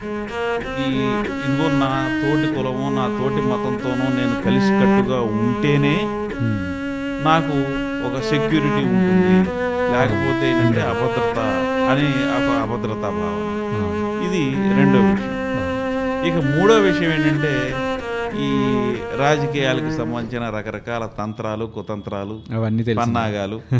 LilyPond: \new Staff \with { instrumentName = "cello" } { \time 4/4 \tempo 4 = 95 gis8 ais8 c'8 gis8 cis'4 dis'4 | gis2 cis'4 g4 | gis2 cis'2~ | cis'4 a8 gis8 fis4 b4 |
e'4 ais4 c'4 cis'4 | gis2. g4 | c'2 d'4 dis'8 d'8 | c'8 ais8 gis4 ais4 dis4 | }